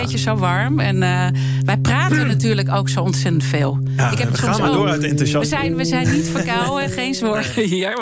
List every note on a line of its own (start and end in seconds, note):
0.00 4.59 C3
4.59 5.52 D3
5.58 6.49 E3
6.49 7.41 F#3